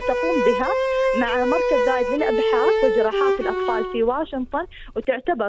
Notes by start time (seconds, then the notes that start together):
0.00 B4
0.63 C5
1.26 B4
2.18 A4
3.10 G4
3.40 F#4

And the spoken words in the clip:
تقوم بها مع مركز زايد للأبحاث وجراحات الأطفال في واشنطن وتعتبر